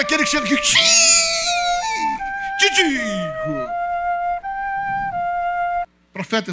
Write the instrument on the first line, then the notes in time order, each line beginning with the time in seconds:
flute
0.01 D5
0.74 E5
1.45 F5
1.81 A5
2.18 G5
2.95 D#5
3.66 F5
4.42 G5
5.11 F5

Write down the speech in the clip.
aquele que chega aqui, te digo, Profeta